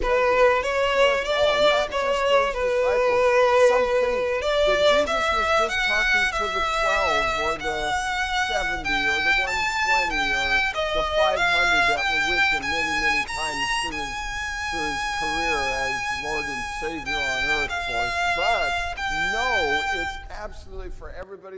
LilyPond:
\new Staff \with { instrumentName = "violin" } { \time 4/4 \tempo 4 = 95 b'4 cis''4 d''4 cis''4 | b'2. d''4 | e''4 fis''4 e''2 | fis''2 g''4 a''4 |
g''4 dis''4 f''4 g''4 | gis''4 ais''4 gis''2~ | gis''2. g''4 | f''2 g''2 | }